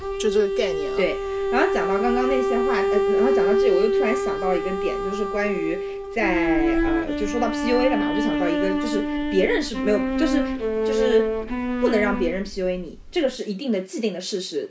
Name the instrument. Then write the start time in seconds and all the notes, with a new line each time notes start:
viola
0.00 G4
6.20 E4
7.07 D4
9.72 C4
10.60 A3
11.48 B3